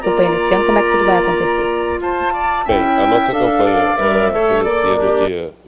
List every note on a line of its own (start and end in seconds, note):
0.00 1.98 A#3
0.00 2.67 F4
0.00 2.00 D5
0.00 1.98 A#5
1.98 2.64 F4
1.98 2.33 C5
1.98 2.67 A5
2.33 2.64 D5
2.64 3.30 C#4
2.64 3.29 E4
2.64 3.63 E5
2.64 3.33 G5
3.29 3.96 D4
3.29 3.95 A4
3.29 3.96 F5
3.66 4.31 D5
3.96 4.31 G3
3.96 4.30 A#4
3.96 4.62 E5
4.30 4.63 A3
4.30 4.96 A4
4.30 4.64 C#5
4.63 5.28 A#3
4.63 5.28 D5
4.63 4.95 D5
4.95 5.28 D4
4.95 5.28 G4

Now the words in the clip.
campanha desse ano, como é que tudo vai acontecer. Bem, a nossa campanha ela se inicia no dia